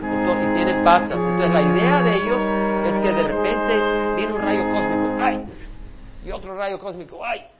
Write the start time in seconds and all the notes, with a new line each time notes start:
0.00 G#2 C4 D#4 G#4
1.09 F3 F4 G#4 C#5
2.18 G3 D#4 A#4
3.02 D#5
3.29 G#3 G#4 C5
4.33 G#2 C4 D#4 G#4